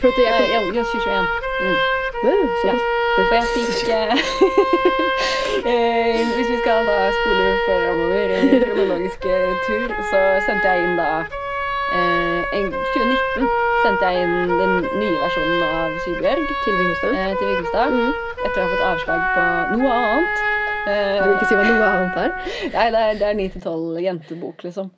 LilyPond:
\new Staff \with { instrumentName = "oboe" } { \time 4/4 \tempo 4 = 85 c''4 ais'4 c''4 ais'4~ | ais'2 c''2 | ais'1~ | ais'4 c''4 gis'2 |
cis''2 c''4 ais'4 | gis'8 ais'8 c''2 cis''4~ | cis''8 b'8 ais'4 b'4 fis'4 | gis'2 fis'2 | }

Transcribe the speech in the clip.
For at jeg Nei, kom, jo, jo, 2021. Mm. Ja, såpass. For jeg fikk eh, eh, Hvis vi skal da spole framover i en kronologisk eh, tur, så sendte jeg inn da eh, 2019 sendte jeg inn den nye versjonen av Sybjørg Til Vigmostad. eh, til Vigmostad. Mm. Etter å ha fått avslag på noe annet. Du vil ikke si hva noe annet er? Nei, det er, det er 9-12 jentebok, liksom.